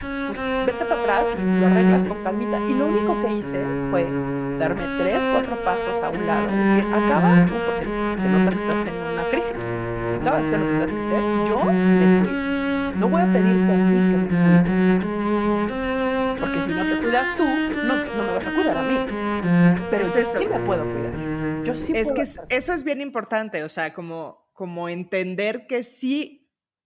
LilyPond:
\new Staff \with { instrumentName = "cello" } { \time 4/4 \tempo 4 = 88 cis'8 c'8 ais4 fis4 gis4~ | gis4 cis2 cis'8 c'8 | ais4 gis8 g8 gis8 f8 ais8 gis8 | fis8 gis8 ais4 ais,4 dis4 |
gis4 fis4 cis'4 fis4~ | fis4 f8 fis8 gis4 c'4 | cis'8 dis'8 f'8 dis'8 d'8 ais8 dis'8 c'8 | gis8 f8 ais4 ais,4 dis4 | }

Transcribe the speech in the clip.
pues vete para atrás y lo arreglas con calmita. Y lo único que hice fue darme tres, cuatro pasos a un lado, decir, acaba tú, porque se nota que estás en una crisis, acaba de hacer lo que tienes que hacer, yo me cuido. No voy a pedirte a ti que me cuides porque si no te cuidas tú, no, no me vas a cuidar a mí. Pero yo sí me puedo cuidar. Yo sí es que eso es bien importante, o sea, como, como entender que sí,